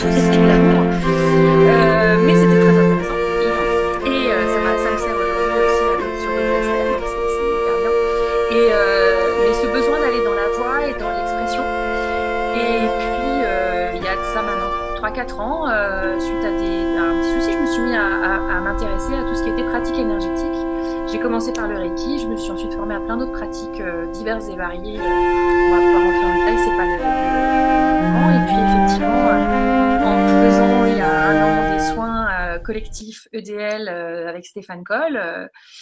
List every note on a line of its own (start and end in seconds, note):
0.00 1.01 F3
0.00 1.00 A3
0.00 0.98 C4
0.00 1.01 F4
1.01 1.99 E3
1.01 2.00 C4
1.01 1.98 G4
1.01 3.01 C5
1.98 2.99 F3
1.98 16.00 F4
1.98 2.98 A4
2.98 4.00 A#3
2.98 3.98 A#4
2.98 4.01 D5
4.00 4.98 A3
4.00 4.99 C5
4.00 5.01 D#5
4.98 5.98 A#3
4.98 5.99 A#4
4.98 6.00 D5
6.00 6.98 A3
6.00 7.00 C5
6.00 6.99 C5
6.98 10.98 A#3
6.98 10.99 A#4
6.98 11.00 D5
10.99 14.00 A3
10.99 13.99 C5
10.99 14.01 F5
14.01 15.02 A#3
14.01 15.01 D5
14.01 24.98 G5
15.02 24.98 C4
15.02 29.99 C5
16.01 25.00 E4
24.98 26.98 F4
24.98 26.97 F4
24.98 26.98 A5
26.97 27.98 C4
26.97 28.97 D#4
26.97 28.00 G5
27.98 28.48 F3
27.98 28.47 G#5
28.47 29.00 G3
28.47 28.97 G5
28.98 30.01 G#3
28.98 29.48 D4
28.98 30.98 F5
29.51 29.99 C4
29.99 31.00 G3
29.99 30.99 D4
29.99 31.99 A#4
30.98 32.00 D#3
30.98 32.01 D#4
30.98 31.98 G5